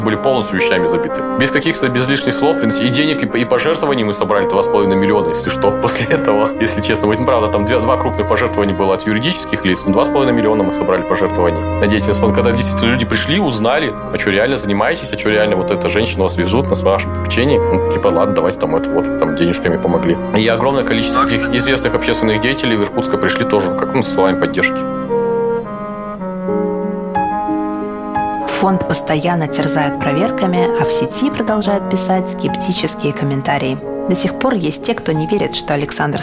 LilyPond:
\new Staff \with { instrumentName = "bassoon" } { \time 4/4 \tempo 4 = 55 gis8 ais8 c'8 gis8 cis'4 gis4 | ais4 c'8 cis'8 dis'2~ | dis'4 d'4 dis'4 g4 | gis2 f4 fis8 gis8 |
ais8 c'8 cis'4 fis4 cis'4 | dis'4 c'4 cis'8 c'8 ais8 gis8 | fis4 gis4 cis4 cis'8 c'8 | ais8 gis8 fis4 gis4 cis4 | }